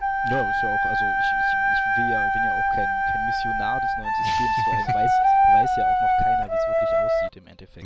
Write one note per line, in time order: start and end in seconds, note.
0.00 4.03 G5
4.03 4.84 A5
4.84 5.23 F#5
5.23 5.63 G5
5.63 6.44 F#5
6.48 7.29 E5